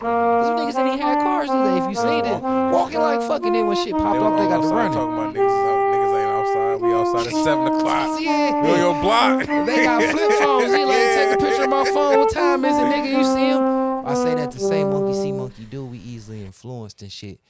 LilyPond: \new Staff \with { instrumentName = "saxophone" } { \time 4/4 \tempo 4 = 124 ais4. c'8 d'4 c'4 | ais4 c'4 ais4 f'4 | dis'2. g'4~ | g'2 f'4 dis'4~ |
dis'4 d'2 c'8 d'8 | dis'4 gis'4 g'2~ | g'4 a'8 f'8 d'4 c'4~ | c'4 b4 g2 | }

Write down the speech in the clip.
Mhm. Cause niggas didn't even have cars, today. If you seen it, walking and walking shit. like fucking. Then when shit popped off, they got to running. Talking about niggas, niggas ain't outside. We outside at seven o'clock. Yeah, We on your block. They got flip phones. He like, take a picture of my phone. What time is it, nigga? You see him? I say that to say monkey see, monkey do. We easily influenced and shit.